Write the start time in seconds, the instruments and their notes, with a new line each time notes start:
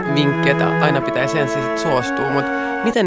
0.00 saxophone E4, trumpet G#4, clarinet G#5
0.06 cello E3
1.00 cello A3, trumpet C#5, clarinet E5
1.97 cello A#3, saxophone C#4, clarinet F#5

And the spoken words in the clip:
vinkki, että aina pitäisi ensin sit suostua, mutta miten